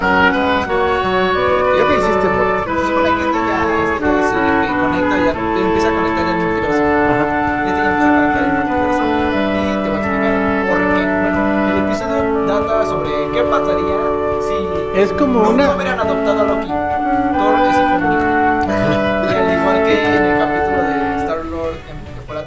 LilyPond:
<<
  \new Staff \with { instrumentName = "flute" } { \time 4/4 \tempo 4 = 90 fis''2 d''2 | b'4 cis''4 a'4 b'4 | cis''2 fis''2~ | fis''2 e''2 |
d''8 e''2 d''4.~ | d''1 | e''4 fis''4 g''4 fis''4 | e''2 fis''2 | }
  \new Staff \with { instrumentName = "oboe" } { \time 4/4 ais'8 b'8 cis''4. b'8 a'4 | b'4 a'8 gis'8 fis'4. gis'8 | a'1~ | a'4 b'2 a'4~ |
a'4 b'4 a'2~ | a'1~ | a'2 b'4 fis'4 | b'4 a'2. | }
  \new Staff \with { instrumentName = "clarinet" } { \time 4/4 cis'4 fis'2. | e'2 fis'8 e'8 d'4 | e'2 d'2~ | d'2. cis'4 |
d'2 cis'4 fis'4~ | fis'1 | cis'4 d'2.~ | d'4 cis'4 d'4 cis'4 | }
  \new Staff \with { instrumentName = "bassoon" } { \time 4/4 fis8 gis8 ais8 fis8 b4 fis4 | gis4 a4 d'8 cis'8 b4 | a2 d2 | d'8 cis'8 b8 a8 g2 |
fis4 g4 a4 d4~ | d2. fis4 | a4 d'8 cis'8 b4 a4 | g4 a4 d2 | }
>>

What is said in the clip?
o 10 o algo así. Porque Ya me hiciste bolas. Se supone que este ya, este ya es el que conecta, ya empieza a conectar ya el multiverso. Ajá. Este ya empieza a conectar el multiverso y te voy a explicar el por qué. Bueno, el episodio data sobre qué pasaría si Es como nunca una- hubieran adoptado a Loki. Thor es hijo único. Y al igual que en el capítulo de Star Lord que fuera